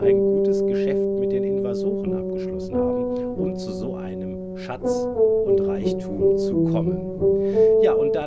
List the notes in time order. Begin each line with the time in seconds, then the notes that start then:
0.00 G3
2.04 F#3
2.71 B3
3.36 F#3
4.83 B3
5.15 A3
5.45 G3
5.82 F#3
6.19 G3
6.51 E3
6.84 F#3
7.19 G3
7.53 A3